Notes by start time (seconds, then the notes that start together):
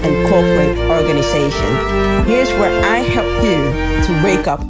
0.00 F3 F4 A4 C5
0.75 A#3 A#4 D5
1.49 A3 G4 E5
1.87 G3
2.23 A3 F4 C5 F5
2.97 A#3 A#4 D5
3.70 D#3 D#4 G5
4.08 D4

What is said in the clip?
and corporate organizations. Here's where I help you to wake up